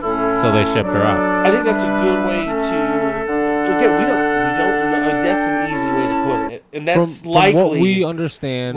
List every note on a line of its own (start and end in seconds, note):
0.00 0.81 A2
0.00 0.83 C#4
0.00 0.81 E4
0.00 0.82 A4
0.81 1.62 F#3
0.81 2.43 D4
0.81 1.64 A4
0.81 1.63 D5
1.63 2.44 G3
1.63 2.45 B4
1.63 3.26 E5
2.43 3.26 A3
2.43 3.24 C#4
2.43 6.49 A4
3.26 4.88 D3
3.26 5.69 D4
3.26 5.26 F#5
4.90 5.69 D4
5.26 5.67 G5
5.68 6.49 C#4
5.68 6.49 E4
5.68 6.49 A5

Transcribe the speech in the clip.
so they shipped her out. I think that's a good way to. Again, we don't we don't know. That's an easy way to put it, and From, that's from likely what we understand,